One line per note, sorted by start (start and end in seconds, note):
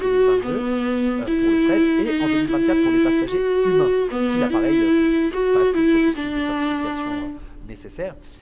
0.00 0.41 F#4
0.42 1.24 B3
1.27 2.05 E4
2.05 2.46 D#4
2.47 3.27 E4
3.27 4.08 F#4
4.10 4.50 B3
4.50 5.32 E4
5.33 5.73 F#4
5.73 6.14 E4
6.15 7.37 D4